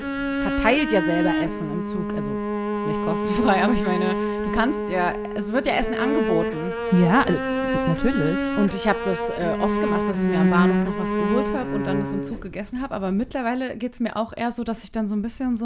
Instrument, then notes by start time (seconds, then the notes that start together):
cello
0.00 C#4
0.75 D#4
1.45 G#3
5.81 A3
6.52 A#3
7.24 C4
7.96 C#4
8.68 A#3
9.42 G#3
10.13 F#3
10.86 G#3
11.59 C#3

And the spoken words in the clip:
verteilt ja selber Essen im Zug. Also nicht kostenfrei, aber ich meine, du kannst ja, es wird ja Essen angeboten. Ja, also, natürlich. Und ich habe das äh, oft gemacht, dass ich mir am Bahnhof noch was geholt habe und dann das im Zug gegessen habe. Aber mittlerweile geht es mir auch eher so, dass ich dann so ein bisschen so